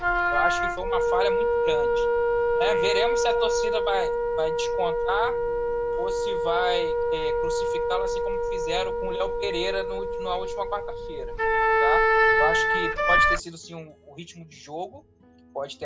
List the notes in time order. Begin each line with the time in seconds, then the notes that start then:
0.00 F4
0.80 A#4
11.38 A4
12.96 D5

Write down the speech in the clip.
eu acho que foi uma falha muito grande. Né? Veremos se a torcida vai, vai descontar ou se vai é, crucificá-lo assim como fizeram com o Léo Pereira no, na última quarta-feira. Tá? Eu acho que pode ter sido sim o um ritmo de jogo, que pode ter